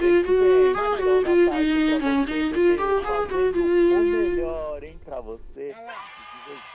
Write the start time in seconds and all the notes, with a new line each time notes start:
0.00 F4
0.24 F#4
0.74 G#4
0.98 F#4
1.26 F4
1.51 D#4
2.00 C#4
2.27 D#4
2.54 F4
2.78 G4
3.04 G#4
3.30 F#4
3.53 F4